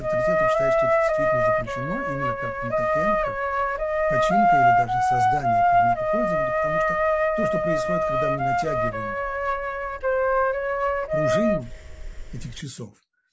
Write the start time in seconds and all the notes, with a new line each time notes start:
0.00 D#5
0.54 E5
1.08 D#5
1.65 C#5
2.70 D#5
3.23 C#5
3.78 D#5
4.30 F5
4.86 F#5
5.41 F5
5.95 D#5
8.37 F5
8.64 D#5
8.91 C#5
10.02 C5
10.52 C#5
11.07 D#5